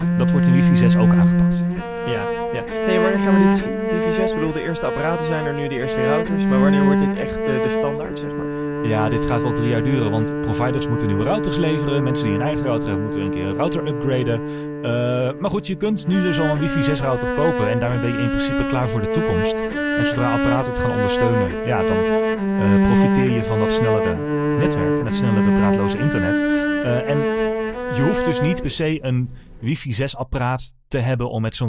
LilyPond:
\new Staff \with { instrumentName = "cello" } { \time 4/4 \tempo 4 = 67 f2 ais4 a8 g8 | a4 ais4. a8 g4 | a4 d2.~ | d1~ |
d2 d'8 cis'8 b4 | cis'4 a4 d'8 cis'8 b4 | a4 g4 a4 d4 | g4 d'4 a4 b4 | }